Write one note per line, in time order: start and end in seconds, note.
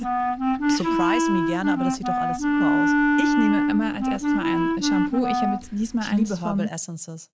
0.00 0.37 B3
0.37 0.57 C4
0.58 0.78 D4
0.81 1.60 E4
1.60 1.75 D4
1.75 1.95 C4
2.01 2.39 B3
2.39 3.97 D4
3.97 4.17 C4
4.20 4.39 D4
4.39 4.79 E4
4.79 5.09 D4
5.09 5.19 C4
5.19 5.59 B3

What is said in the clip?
Surprise me gerne, aber das sieht doch alles super aus. Ich nehme immer als erstes mal ein Shampoo. Ich habe jetzt diesmal ich eins liebe Herbal Essences.